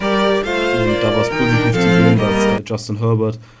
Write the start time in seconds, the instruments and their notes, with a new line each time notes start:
0.00 cello G3, viola G4, violin A#4 D5
0.42 cello A3, viola F4, violin C5 F5
0.87 cello A#3, violin D5
1.12 violin A#4
1.30 cello D#3, viola D#4, violin G5
1.50 viola D4
1.72 cello F3, viola C4, violin A4 F5
2.16 cello G3, viola A#3, violin A#4 D#5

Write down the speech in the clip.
Und da war es positiv zu sehen, dass äh, Justin Herbert